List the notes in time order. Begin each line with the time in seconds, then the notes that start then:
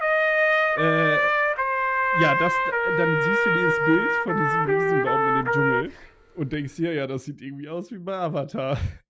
0.00 D#5
0.77 D5
1.57 C5
2.71 A#4
4.28 A4
4.67 G4
5.05 A4
5.46 A#4